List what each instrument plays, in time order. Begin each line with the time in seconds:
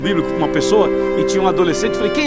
0.00 cello C3, viola G3, violin E4 C5
1.68 violin F4 D5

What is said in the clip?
bíblico para uma pessoa e tinha um adolescente, falei, quem